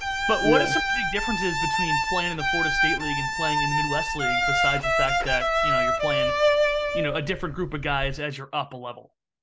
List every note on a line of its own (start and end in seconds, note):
0.00 1.15 G5
1.15 2.35 A5
2.39 2.99 G5
2.99 4.19 A5
4.19 4.79 F5
4.82 5.07 E5
5.07 5.22 F5
5.26 5.39 G5
5.39 5.99 E5
5.99 7.19 D5